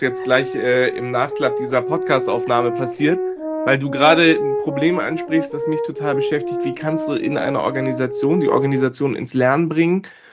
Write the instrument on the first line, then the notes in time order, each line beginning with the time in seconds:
horn
0.01 F#4
1.27 G#4
1.70 F#4
2.53 F4
2.98 F#4
3.36 D#4
3.82 C#4
4.23 G#4
4.65 C#4
4.85 D#4
5.08 F4
5.27 C#4
5.49 A#4
5.92 G#4
6.35 F4
6.76 D#4
7.18 C#4
7.60 D#4
8.03 G#4